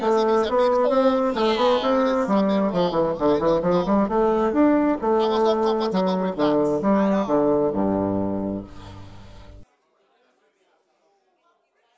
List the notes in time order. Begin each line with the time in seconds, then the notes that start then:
0.00 A3
0.48 B3
0.89 C4
1.34 A3
1.56 B3
1.82 C4
2.27 G3
2.72 F3
2.90 E3
3.18 D3
3.38 E3
3.62 F3
3.85 G3
4.08 A3
4.52 D4
5.01 A3
5.91 F#3
6.35 D3
6.81 G3
7.26 D3
7.73 G2